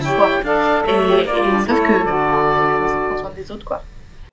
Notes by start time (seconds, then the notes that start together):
0.00 E4 G4 C#5 G5
0.42 D4 A4 D5 F5
0.83 A3 C#5 E5
1.05 G4
1.24 A#3 F4 D5
1.44 G3 D4
1.64 A3 E4 A4 C#5
2.04 D3 F#4 D5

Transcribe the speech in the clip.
soi. Et, et sauf que ben il faut aussi prendre soin des autres quoi.